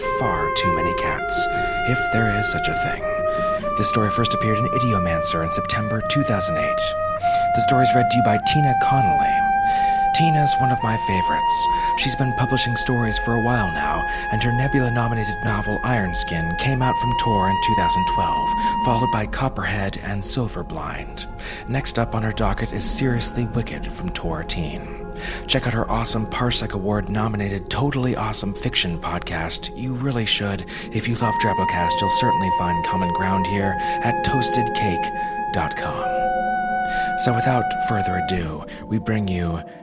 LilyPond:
\new Staff \with { instrumentName = "flute" } { \time 4/4 \tempo 4 = 50 c''4 f''4. dis''8 d''4~ | d''4 dis''4 f''4 g''4~ | g''4 ais''4 gis''2~ | gis''2 ais''2 |
gis''1~ | gis''1~ | gis''2 ais''2 | gis''2 fis''2 | }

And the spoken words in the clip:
far too many cats, if there is such a thing. This story first appeared in Ideomancer in September 2008. The story is read to you by Tina Connolly. Tina's one of my favorites. She's been publishing stories for a while now, and her Nebula nominated novel Iron Skin came out from Tor in 2012, followed by Copperhead and Silverblind. Next up on her docket is Seriously Wicked from Tor Teen. Check out her awesome Parsec Award nominated Totally Awesome Fiction podcast. You really should. If you love Drabblecast, you'll certainly find common ground here at toastedcake.com. So without further ado, we bring you